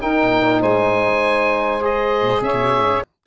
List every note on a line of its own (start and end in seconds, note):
0.00 1.81 D#4
0.00 0.61 D#4
0.00 0.60 A#4
0.00 0.62 G5
0.60 2.41 G#3
0.60 2.42 C5
0.60 1.83 G#5
1.81 3.02 G#4
1.81 2.42 D#5
2.41 3.02 C#4
2.41 3.04 C#5
2.41 3.03 E5